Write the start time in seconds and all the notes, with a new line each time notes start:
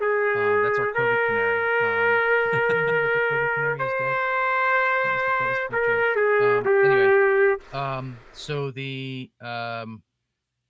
0.00 G#4
0.94 A#4
3.78 C5
5.72 A#4
6.16 G#4
6.65 G4